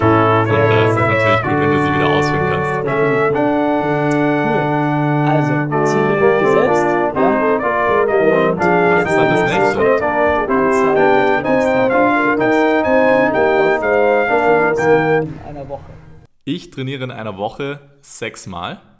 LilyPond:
<<
  \new Staff \with { instrumentName = "trumpet" } { \time 4/4 \tempo 4 = 126 a'4 cis''4 e''4 d''4~ | d''2 e''4 fis''4~ | fis''1 | d''2. c''4 |
d''4 dis''4 f''4 g''4 | f''8 dis''8 d''4 c''4 g''4 | gis''8 g''8 f''4 g''4 gis''4 | g''4 f''2 g''4 | }
  \new Staff \with { instrumentName = "horn" } { \time 4/4 e'4 a'4 b'16 cis''8. a'4~ | a'1~ | a'1 | fis'4 g'4 f'4 g'8 a'8 |
ais'2 gis'4 g'8 a'8 | ais'8 c''8 ais'8. gis'16 g'2 | c''4. ais'4. c''4 | g'4 c''4 ais'2 | }
  \new Staff \with { instrumentName = "trombone" } { \time 4/4 cis'4 e'2 fis'4~ | fis'2 cis'4 d'4~ | d'1 | a4 ais8 c'8 d'4 dis'4 |
f'4 ais8 c'8 d'4 dis'4 | d'8 c'8 d'4 e'4 d'4 | dis'4 f'4 dis'2~ | dis'2 d'4 ais4 | }
  \new Staff \with { instrumentName = "tuba" } { \time 4/4 a,2. d4~ | d4 fis4 a4 d'4 | d1~ | d4 g8 a8 ais4 c'4 |
ais8 gis8 g4 f4 dis8 f8 | g8 a8 ais4 c'4 b4 | c'4 d'4 dis'4 c'4 | ais4 gis4 ais4 dis4 | }
>>